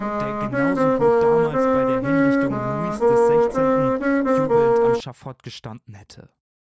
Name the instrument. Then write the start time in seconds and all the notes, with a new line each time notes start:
bassoon
0.00 G#3
0.51 C#4
0.75 C4
0.99 A#3
1.52 C4
2.01 C#4
2.49 G#3
2.99 A#3
3.53 C4
3.99 C#4
4.24 C4
4.48 A#3